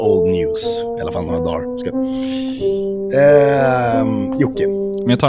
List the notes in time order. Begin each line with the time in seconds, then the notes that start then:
0.00 A3
0.62 A#3
1.27 B3
1.92 C4
2.59 G3
3.26 A3
3.57 B3
3.91 C4
4.54 G3